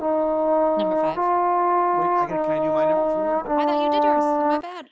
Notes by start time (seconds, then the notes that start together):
0.00 D#4
1.15 F4
2.29 D#4
3.46 D4